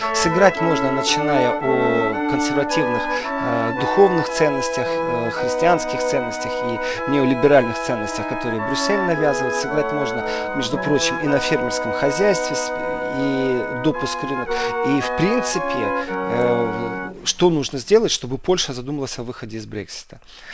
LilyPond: <<
  \new Staff \with { instrumentName = "trumpet" } { \time 4/4 \tempo 4 = 112 e''2 fis''4 e''4 | fis''4 gis''4 a''2 | gis''2 fis''2~ | fis''4 gis''2. |
a''4 gis''4 fis''2 | gis''4 fis''2.~ | fis''2 gis''4 fis''4 | gis''2 fis''2 | }
  \new Staff \with { instrumentName = "saxophone" } { \time 4/4 cis''8 b'8 a'2.~ | a'4 b'4 cis''4 b'4~ | b'1~ | b'1 |
cis''4 gis'4 cis''4 b'4~ | b'1~ | b'2. ais'4 | dis''4 cis''8 b'8 ais'2 | }
  \new Staff \with { instrumentName = "trombone" } { \time 4/4 a'4 e'4 d'4 a4 | d'2 e'4 fis'4 | e'2 dis'2~ | dis'4 e'2.~ |
e'2. dis'4 | e'4 dis'2.~ | dis'2 f'4 fis'4~ | fis'4 f'4 cis'2 | }
  \new Staff \with { instrumentName = "bassoon" } { \time 4/4 a4 cis'4 d'4 cis'4 | d'4 b4 cis'4 dis'4 | e'4 e4 b2~ | b4 e'2 dis'4 |
cis'4 b4 a4. gis8 | fis8 e8 b2.~ | b2. ais4 | b4 cis'4 fis2 | }
>>